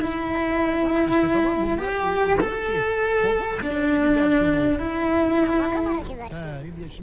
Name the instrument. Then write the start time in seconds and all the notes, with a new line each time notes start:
cello
0.00 E4
1.77 G4
2.40 A4
3.60 D4
4.78 E4